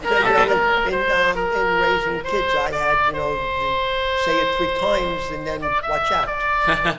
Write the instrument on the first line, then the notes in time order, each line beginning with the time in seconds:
oboe
0.04 A#4
0.24 A4
0.46 A#4
0.91 C5
1.34 A#4
2.24 C5
2.72 D5
3.13 C5
5.61 D5
5.81 E5
6.26 D5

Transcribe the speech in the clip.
You know, Okay. in, in, um, in raising kids, I had, you know, the, say it three times and then watch out.